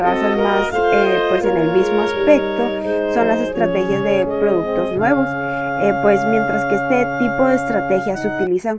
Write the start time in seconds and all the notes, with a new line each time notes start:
0.00 C4 F#4 A4 D#5
0.35 A#3 A#4
0.71 A3 F4 C5 F5
1.05 D#5
1.40 A#3 A#4 C#5
1.78 G#3
2.14 G3 D#4
2.83 G#3 G#4 C5
3.18 F#3
3.54 F3 C#4 C#5
3.89 C#3
4.24 G#3 D#5
4.61 C4
4.93 C#3 C#4 F5
8.12 D#4 F#5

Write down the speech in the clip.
basan más eh, pues en el mismo aspecto son las estrategias de productos nuevos. Eh, pues mientras que este tipo de estrategias se utilizan